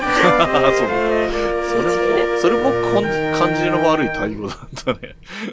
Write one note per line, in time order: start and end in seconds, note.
0.00 0.45 B3
0.00 0.43 D4
0.00 0.43 D5
0.00 0.22 G5
0.22 0.43 F5
0.43 0.66 C4
0.43 0.88 G4
0.43 1.29 C5
0.43 0.87 D#5
0.67 0.87 A#3
0.87 1.28 A3
0.87 3.03 F4
0.87 1.10 F5
1.10 1.31 D#5
1.28 2.57 A#3
1.28 4.34 A#4
1.28 3.02 D5
2.61 3.02 A#2
3.02 4.31 D#3
3.02 4.33 D#4
3.02 4.32 G5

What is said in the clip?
そうだった。それも、それも感じ感じの悪い対応だったね。